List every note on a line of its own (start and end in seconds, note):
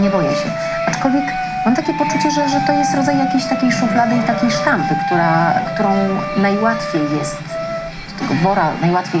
0.00 0.45 D5
0.46 0.91 E5
0.91 1.81 F#5
1.82 2.50 A5
2.50 2.94 G5
2.94 3.39 F#5
3.39 4.29 E5
4.29 4.74 D5
4.77 5.19 G5
5.19 5.64 F#5
5.64 6.06 E5
6.06 7.42 D5
7.47 7.92 E5